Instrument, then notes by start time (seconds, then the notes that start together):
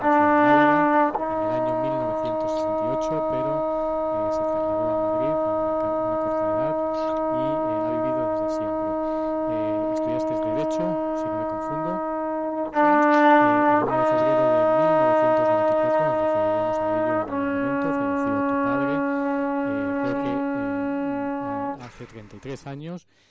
trombone
0.00 D4
1.14 D#4
12.73 D4
13.89 D#4
17.27 C#4